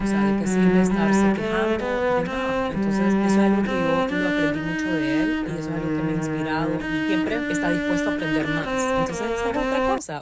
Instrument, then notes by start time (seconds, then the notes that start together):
cello
0.00 G3
0.44 F#3
0.90 G3
1.36 A3
1.80 B3
2.26 C4
2.74 G3
3.66 C4
4.09 D4
4.54 D#4
5.47 D#3
6.80 D#4
7.30 D4
8.19 D#4
8.43 D4
8.64 C4
9.09 A#3
9.54 C4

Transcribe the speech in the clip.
O sea, ¿de qué sirve estarse quejando? De nada. Entonces, eso es algo que yo lo aprendí mucho de él y eso es algo que me ha inspirado y siempre está dispuesto a aprender más. Entonces, esa es otra cosa.